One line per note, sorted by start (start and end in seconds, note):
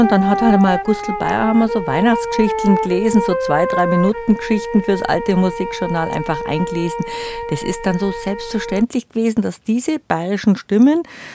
0.01 0.83 G4
0.84 1.66 G#4
1.66 2.45 A#4
2.45 2.87 A4
2.88 3.29 A#4
3.29 4.11 C5
4.12 8.84 A#4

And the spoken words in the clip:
Und dann hat halt mal Gustl Bayerhammer so Weihnachtsgeschichten gelesen, so zwei, drei Minuten Geschichten fürs alte Musikjournal einfach eingelesen. Das ist dann so selbstverständlich gewesen, dass diese bayerischen Stimmen